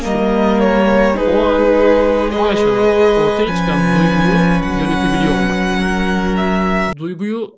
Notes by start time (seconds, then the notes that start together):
0.00 G3 A#3 A#4 D#5
0.60 C#5
1.14 G#3 D#4 G#4 B4
2.29 G#4 B4 D#5
3.46 F3 C#4 G#5
4.62 F#3 F#5
5.80 A#4
6.36 E5